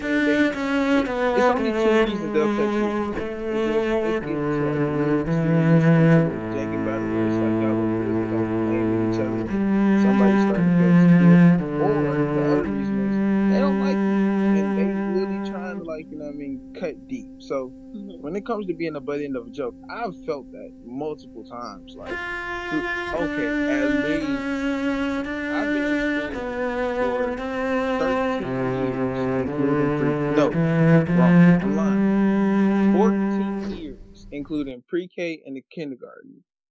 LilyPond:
\new Staff \with { instrumentName = "cello" } { \time 4/4 \tempo 4 = 57 d'8 cis'8 b8 a8 gis4 a4 | d4 e4 a,2~ | a,4 g4 f4 d4 | g2. c'4~ |
c'1~ | c'4 f'4 d'4 cis'4 | d'4 b4 c'4 c4 | d4 e8 f8 g2 | }